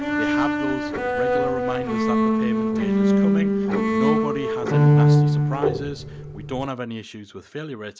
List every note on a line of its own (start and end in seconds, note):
0.00 0.94 D4
0.96 1.87 B3
1.87 2.79 A3
2.79 3.73 G3
3.75 4.68 A3
4.70 5.63 D3